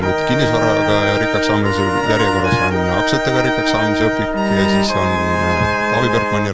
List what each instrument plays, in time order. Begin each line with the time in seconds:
0.00 cello D#3, trombone D#4, trumpet A#4, violin G5
1.08 cello D#4
1.63 cello D4, trombone F4, violin A#5
2.05 trombone D#4
2.17 trombone F4
2.44 violin G#5
2.70 cello D#4, trombone D#4, violin G5
4.34 cello G3, violin A#5
4.87 cello G#3, trumpet C5, violin G#5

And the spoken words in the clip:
nüüd kinnisvaraga rikkaks saamise järjekorras on aktsiatega rikkaks saamise õpik ja siis on äh, Taavi Bergmanni